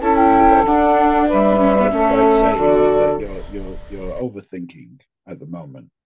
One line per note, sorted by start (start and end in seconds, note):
0.00 0.64 C#4
0.00 0.65 E4
0.00 1.27 A4
0.00 0.16 A5
0.16 0.63 G5
0.65 1.29 D4
0.65 1.60 D4
0.65 1.28 F#5
1.27 1.92 G3
1.27 1.91 B4
1.27 2.57 E5
1.60 1.76 C#4
1.78 1.90 B3
1.90 2.56 A3
1.90 2.54 C#4
1.90 3.22 A4
2.55 3.20 D3
2.55 3.19 F#4
2.55 3.21 D5